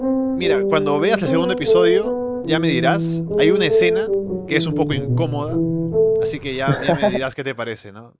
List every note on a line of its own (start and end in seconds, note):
0.00 0.41 C4
0.41 1.22 G3
1.25 1.40 C4
1.40 1.60 B3
1.64 2.03 A3
2.03 2.44 B3
2.44 3.25 E3
3.29 3.67 G#3
3.67 4.07 A3
4.07 4.27 G3
4.28 4.48 F#3
4.48 4.69 E3
4.69 4.89 D3
4.91 5.07 C#3
5.07 5.48 B2
5.50 5.91 E3
5.92 6.32 A3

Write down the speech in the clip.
mira, cuando veas el segundo episodio, ya me dirás, hay una escena que es un poco incómoda, así que ya, me dirás qué te parece, ¿no?